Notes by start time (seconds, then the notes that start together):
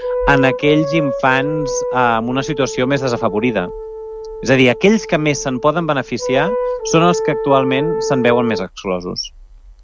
0.00 B4
0.59 C#5
1.25 B4
2.16 A4
6.18 B4
6.79 A4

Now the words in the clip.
en aquells infants eh, amb una situació més desafavorida. És a dir, aquells que més se'n poden beneficiar són els que actualment se'n veuen més exclosos.